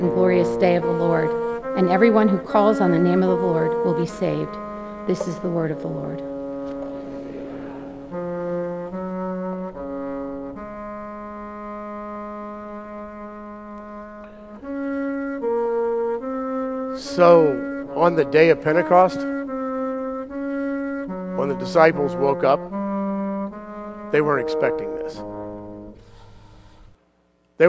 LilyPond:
\new Staff \with { instrumentName = "bassoon" } { \time 4/4 \tempo 4 = 74 ais,4 ais4 c'4 cis'4 | ais4 gis2 cis4~ | cis2 f4 fis4 | cis4 gis2.~ |
gis2 cis'4 ais4 | c'4 cis'4 cis4 dis'8 cis'8 | c'4 cis'4 fis4 f4 | g4 gis4 dis4 gis,4 | }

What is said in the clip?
and glorious day of the Lord. And everyone who calls on the name of the Lord will be saved. This is the word of the Lord. So, on the day of Pentecost, when the disciples woke up, they weren't expecting this. They